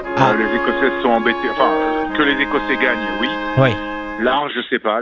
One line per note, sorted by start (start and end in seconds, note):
0.00 1.54 C#3
0.00 1.55 F4
0.00 1.04 G#4
0.00 1.06 C#5
1.04 2.06 C#5
1.04 1.57 G#5
1.55 2.06 D#3
1.55 4.37 D#4
1.55 2.09 G5
2.08 4.37 G#3
2.08 4.37 C5
2.08 4.37 G#5